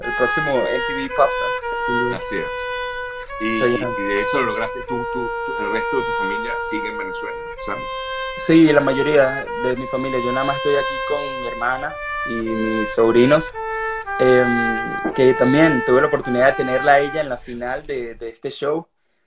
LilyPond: \new Staff \with { instrumentName = "oboe" } { \time 4/4 \tempo 4 = 111 gis'4 ais'4 b'4 ais'4 | b'2 cis''4 b'4~ | b'4 ais'2.~ | ais'2 c''2 |
ais'4 gis'8 ais'8 c''2~ | c''2 d''4 c''4 | b'4 a'4 g'2 | a'2 g'2 | }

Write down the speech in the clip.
el próximo MTV Popstar, sin duda. Así es. Y, de hecho lo lograste, ¿Tú, tú, el resto de tu familia sigue en Venezuela, Sammy? Sí, la mayoría de mi familia. Yo nada más estoy aquí con mi hermana y mis sobrinos, em, que también tuve la oportunidad de tenerla a ella en la final de, de este show.